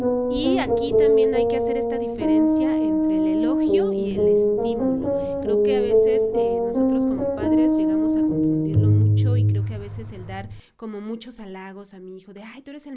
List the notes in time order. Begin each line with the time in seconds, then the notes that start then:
0.00 B3
0.43 C4
0.68 A#3
0.91 A3
1.32 A#3
2.21 D#4
3.67 G3
4.16 G#3
4.57 A#3
4.79 C4
5.03 C#4
5.45 G#3
5.88 A3
6.33 A#3
6.74 C4
7.18 C#4
7.42 D#4
8.29 D#3
8.73 G#2